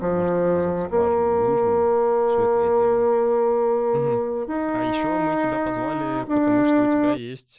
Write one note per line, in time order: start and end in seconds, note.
0.00 0.90 F3
0.90 4.47 A#3
4.47 6.26 D#4
6.27 7.17 D4